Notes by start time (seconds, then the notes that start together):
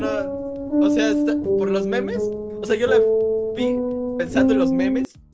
0.00 C#4
0.70 D4
1.44 G3
2.13 G#3
2.87 A3
3.57 B3
4.34 C4